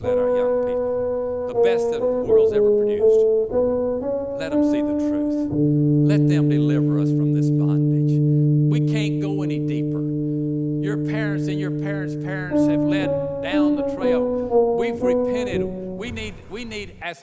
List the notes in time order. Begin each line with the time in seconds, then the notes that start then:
0.03 B3
1.53 A#3
2.00 B3
2.27 A3
2.49 G#3
2.99 A3
3.51 B3
4.00 C#4
4.50 D4
5.51 D3
12.50 D4
13.01 C#4
13.50 D4
13.75 C#4
14.01 B3
14.49 A#3
15.00 B3
15.52 F#3